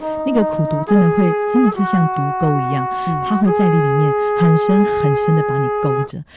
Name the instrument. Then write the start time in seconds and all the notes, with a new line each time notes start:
trombone
0.00 D#4
0.87 G#4
1.74 F#4
3.46 G#4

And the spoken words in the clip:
那个苦毒真的会真的是像毒钩一样，它会在你里面很深很深的把你勾着。